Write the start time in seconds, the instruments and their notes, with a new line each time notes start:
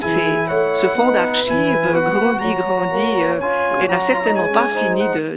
0.00 tuba E3, trombone E4, horn G#4, trumpet G#5
0.47 tuba A3, horn C#5, trumpet F#5
0.95 tuba B3, trombone D#4, horn B4
1.45 tuba E3, trombone E4, trumpet G#5
1.92 tuba B3, trombone F#4, trumpet F#5
2.38 tuba F#3, horn C#5, trumpet A#5
2.91 tuba A#3
3.39 tuba C#4, trombone F4, trumpet G#5
3.87 tuba F#3, trombone F#4, trumpet A#5
4.12 trombone F4
4.23 trombone D#4
4.35 tuba G#3, trumpet G#5
4.48 trombone C#4
4.72 trombone D#4, horn C5
4.99 trumpet F#5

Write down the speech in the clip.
ce fonds d'archives grandit, grandit euh, et n'a certainement pas fini de,